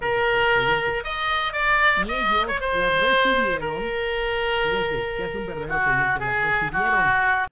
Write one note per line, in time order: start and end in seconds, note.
0.01 1.03 A#4
1.03 1.53 D#5
1.53 2.04 D5
2.08 2.47 D#5
2.47 2.60 C#5
2.60 3.60 C5
3.60 5.67 A#4
5.68 6.19 F#4
6.19 6.71 G#4
6.72 7.48 F#4